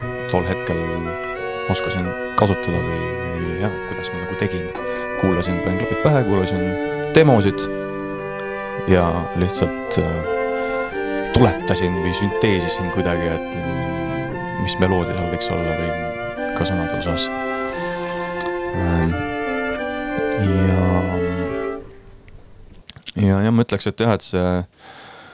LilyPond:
<<
  \new Staff \with { instrumentName = "trumpet" } { \time 4/4 \tempo 4 = 88 dis''4. e''8 fis''4 dis''4~ | dis''4 cis''2 d''4 | e''4 fis''2 d''4~ | d''2 e''4 f''4 |
g''4 a''2 g''4~ | g''4 a''4 f''2 | g''4 e''4 a''2 | f''4 g''4 e''2 | }
  \new Staff \with { instrumentName = "violin" } { \time 4/4 b'2 cis''4 b'4~ | b'4 ais'2 b'4 | a'2. b'4~ | b'2 c''2 |
ais'4 a'8 ais'8 c''2~ | c''2 d''2~ | d''4 c''2. | d''4. c''8 b'4 a'8 g'8 | }
  \new Staff \with { instrumentName = "cello" } { \time 4/4 fis'1~ | fis'1 | e'4 d'2. | g'2. c'4 |
d'8 e'8 f'2. | e'4 f'2. | d'4 g'4 f'4. g'8 | a'4 d'2 cis'4 | }
  \new Staff \with { instrumentName = "tuba" } { \time 4/4 b,4 b4 ais4 b4 | b,4 fis2 b8 cis'8 | d'8 cis'8 d'4 d4 g4~ | g2 c'8 ais8 a4 |
g4 f8 g8 a8 ais8 c'4 | c4 f4 ais2 | b4 c'4 f4 f'8 e'8 | d'8 c'8 b8 a8 g4 a4 | }
>>